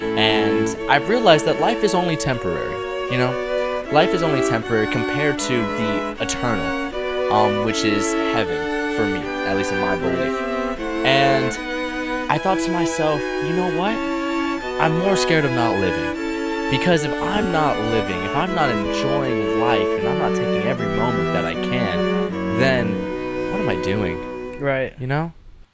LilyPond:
<<
  \new Staff \with { instrumentName = "violin" } { \time 4/4 \tempo 4 = 78 a'4 cis''2. | d''4 e''4 fis''4 e''4 | fis''4 d''4 e''4 fis''4 | g''4 e''4 fis''2 |
gis''2 a''4. gis''8~ | gis''4 a''4 fis''2 | e''8 d''8 cis''4 d''4 e''4 | d''4 cis''8 b'2~ b'8 | }
  \new Staff \with { instrumentName = "violin" } { \time 4/4 e'4 a'2 cis''4~ | cis''8 b'8 a'8 g'8 fis'4 b'4 | cis''4 b'4 a'2 | g'2 c''4 b'4~ |
b'2 cis''4 dis''4 | b'4 a'2 d''8 cis''8 | b'4 a'2 g'4 | fis'4 e'8 dis'2~ dis'8 | }
  \new Staff \with { instrumentName = "viola" } { \time 4/4 cis'4 e'2 fis'4~ | fis'4 e'4 d'2 | cis'4 fis'4 e'4 d'4~ | d'4 c'8 b8 e'4 dis'4 |
e'4 fis'4 e'4 fis'4 | e'2 d'2 | e'2 fis'4 b4~ | b8 gis8 ais4 fis2 | }
  \new Staff \with { instrumentName = "cello" } { \time 4/4 a,4 a2 ais4 | b4 cis'4 d'4 gis4 | ais4 b4 cis'4 d'4 | b4 c'4 a4 b4 |
e'4 dis'4 cis'4 b4 | e'8 d'8 cis'4 d'8 cis'8 b8 a8 | gis4 a4 fis4 e4 | fis4 fis,4 b,2 | }
>>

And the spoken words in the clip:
and I've realized that life is only temporary. You know, life is only temporary compared to the eternal, um, which is heaven for me, at least in my belief. And I thought to myself, you know what? I'm more scared of not living. Because if I'm not living, if I'm not enjoying life and I'm not taking every moment that I can, then what am I doing? Right. You know?